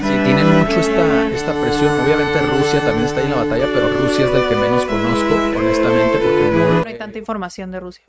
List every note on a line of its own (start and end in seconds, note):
0.00 0.66 G3
0.00 0.65 D4
0.00 0.65 B4
0.00 1.32 E5
0.65 1.31 A3
0.65 1.31 C#4
0.65 4.25 A4
1.31 3.60 D3
1.31 3.61 D4
1.31 3.58 F#5
3.58 4.26 D4
3.58 4.90 F#4
3.58 4.87 D5
4.25 4.87 B3
4.25 5.86 B4
4.87 5.53 G#3
4.87 6.20 E4
4.87 5.52 E5
5.54 6.19 A3
5.54 6.20 C5
5.86 6.51 A4
6.20 6.52 D3
6.20 6.51 F4
6.20 6.83 B4
6.51 6.83 E3
6.51 6.67 E4
6.51 6.83 G#4
6.67 6.83 D4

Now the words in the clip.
Sí, tienen mucho esta, esta presión. Obviamente Rusia también está ahí en la batalla, pero Rusia es del que menos conozco, honestamente, porque no lo no hay he, tanta información de Rusia.